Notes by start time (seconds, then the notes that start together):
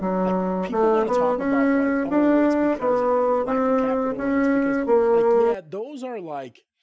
0.00 F#3
0.71 A3
1.07 B3
1.37 C#4
2.09 D4
2.79 B3
3.45 C4
4.17 C#4
4.86 A#3